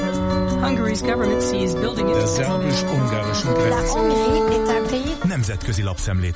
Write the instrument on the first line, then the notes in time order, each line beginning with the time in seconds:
bassoon
0.00 F#3
0.98 B2
1.95 E3
2.45 F#3
2.96 G#3
3.43 E3
3.93 A3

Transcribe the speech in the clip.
Der szerbus-ungarischen Grenze. Nemzetközi lapszemlét